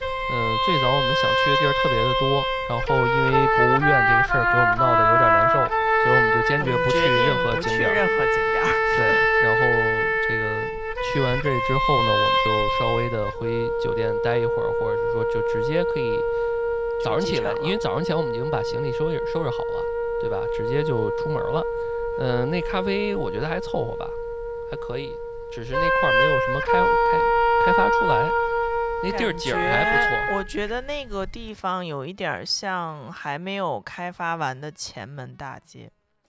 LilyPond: \new Staff \with { instrumentName = "oboe" } { \time 4/4 \tempo 4 = 63 c''2. ais'8 a'8 | g'8 f'8 e'4 a'4 b'4 | a'2.~ a'8 b'8 | c''2 ais'2~ |
ais'1~ | ais'1~ | ais'2. c''4 | ais'2. gis'4 | }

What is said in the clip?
呃，最早我们想去的地儿特别的多，然后因为博物院这个事儿给我们闹得有点难受，所以我们就坚决不去任何景点儿。去任何景点。对，然后这个去完这之后呢，我们就稍微的回酒店待一会儿，或者是说就直接可以早上起来，因为早上起来我们已经把行李收拾收拾好了，对吧？直接就出门了。嗯、那咖啡我觉得还凑合吧，还可以，只是那块儿没有什么开开开发出来，那地儿景儿还不错。我觉得那个地方有一点像还没有开发完的前门大街。